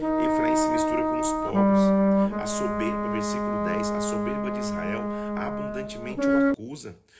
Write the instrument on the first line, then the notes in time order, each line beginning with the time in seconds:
bassoon
0.00 D#4
1.52 G3
2.29 G#3
6.16 C#4